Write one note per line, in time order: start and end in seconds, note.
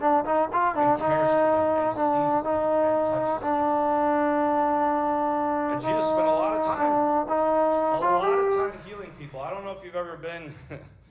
0.00 0.24 D4
0.24 0.49 D#4
0.52 0.75 F4
0.75 0.99 D4
0.99 1.95 D#4
1.95 2.43 D4
2.43 3.40 D#4
3.42 5.82 D4
5.82 6.77 D#4
6.77 7.26 D4
7.28 8.01 D#4
8.01 8.22 F4
8.22 8.70 G4